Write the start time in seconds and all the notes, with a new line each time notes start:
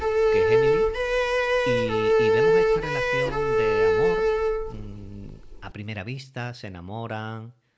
0.00 A4
0.94 B4
1.88 A4
2.82 B4
3.30 A4